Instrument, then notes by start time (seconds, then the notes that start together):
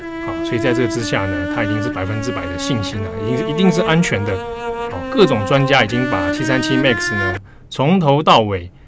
cello
0.00 E4
0.98 D4
1.94 C#4
2.94 A3
3.93 A#3
4.91 C4
5.90 D4
6.36 D#4
6.86 F4